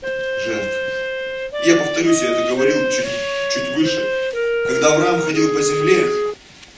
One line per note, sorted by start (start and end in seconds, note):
0.02 1.52 C5
1.52 2.02 D5
2.05 2.55 D#5
2.55 3.03 C5
3.03 3.80 C#5
3.82 4.33 C5
4.33 5.33 A#4
5.33 6.34 G#4